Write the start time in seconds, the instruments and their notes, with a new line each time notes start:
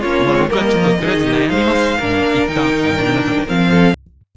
0.00 cello A#3, viola C#4, violin F4 C#5
0.25 cello G#3, viola C4
0.48 cello G3, viola A#3, violin A#4 D#5
0.73 cello F3
1.00 cello D#3, viola D#4, violin G#4
1.24 violin G4
1.49 cello G#3, violin C5 F5
1.97 cello A#3, viola D4, violin A#4
2.47 cello D#3, viola D#4, violin G5
2.97 viola D4
3.46 cello F3, viola C4, violin F5
3.70 violin A4